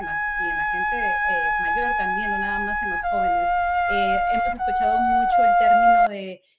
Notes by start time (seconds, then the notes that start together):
0.00 G#5
3.02 F5
4.57 F#5
5.31 F5